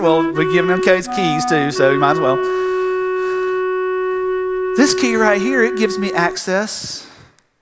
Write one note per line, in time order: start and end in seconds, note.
0.00 0.32 E4
0.32 1.01 F#4
1.03 1.71 B3
1.71 6.37 F#4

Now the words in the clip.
Well, we give them case keys too, so you might as well. This key right here, it gives me access